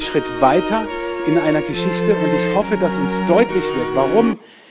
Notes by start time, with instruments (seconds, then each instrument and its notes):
0.00 cello D#4, viola F#4, violin A#4 D#5
0.86 cello A#3, viola F4, violin C#5
1.72 cello F3, violin A4 C5
2.18 viola D#4
2.59 cello F#3, viola C#4, violin A#4
3.46 cello D#3, viola D#4, violin F#4
3.93 viola C#4